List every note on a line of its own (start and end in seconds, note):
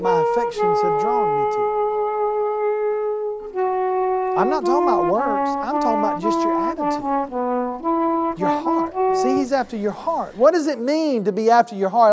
0.00 0.54 A#4
0.54 3.50 G#4
3.50 4.58 F#4
4.58 5.12 F4
5.12 5.66 C#4
5.67 6.19 D4
6.19 6.73 E4
6.75 6.99 D4
6.99 7.26 C#4
7.28 7.80 B3
7.80 8.34 E4
8.37 8.61 D4
8.61 8.88 E4
8.91 9.45 F#4